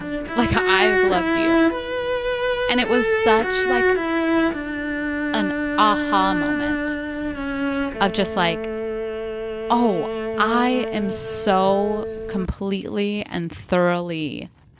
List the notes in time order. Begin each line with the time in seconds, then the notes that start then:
0.00 D4
0.28 E4
0.53 F#4
1.14 E4
1.70 B4
2.84 A4
3.42 F#4
3.95 E4
4.53 D4
7.35 C#4
7.93 A3